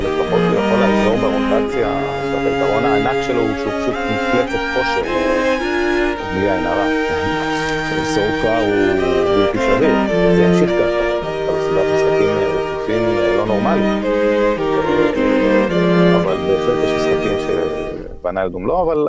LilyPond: <<
  \new Staff \with { instrumentName = "violin" } { \time 4/4 \tempo 4 = 107 dis''2. f''4~ | f''2~ f''8 dis''8 f''4 | g''4 gis''2 g''4~ | g''1~ |
g''4 f''8 dis''8 d''8 dis''8 d''4 | dis''2. d''4 | dis''4 c''4 ais'4 c''4 | d''4 dis''2. | }
  \new Staff \with { instrumentName = "violin" } { \time 4/4 g'8 gis'8 ais'4 gis'2~ | gis'1 | ais'4 c''4 ais'2~ | ais'1 |
dis''8 d''8 c''8 ais'8 a'4 ais'4~ | ais'1~ | ais'4 gis'4 g'8 f'8 dis'4 | f'4 g'2. | }
  \new Staff \with { instrumentName = "viola" } { \time 4/4 ais4. dis'8 c'4 cis'4~ | cis'1~ | cis'4 dis'4 f'4 dis'4~ | dis'2.~ dis'8 f'8 |
g'4 c'4 f'2 | g'2. f'4 | dis'2~ dis'8 d'8 c'8 ais8 | gis4 ais2. | }
  \new Staff \with { instrumentName = "cello" } { \time 4/4 dis8 f8 g4 gis4 cis4~ | cis2 cis'4 c'4 | ais4 c'4 d'4 dis'4~ | dis'4 dis2 dis'8 d'8 |
c'8 ais8 a8 g8 f4 ais4 | dis2. ais4 | g4 gis4 dis4 gis8 g8 | f4 dis2. | }
>>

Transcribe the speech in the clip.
לפחות הוא יכול לעזור ברוטציה, זאת אומרת, היתרון הענק שלו הוא שהוא פשוט מפלצת כושר, הוא בלי עין הרע, כן. so far הוא בלתי שביר, ושזה ימשיך ככה, הייתה לו סדרת משחקים אה, רצופים לא נורמלית. אה, אבל בהחלט יש משחקים שוונאלדום לא, אבל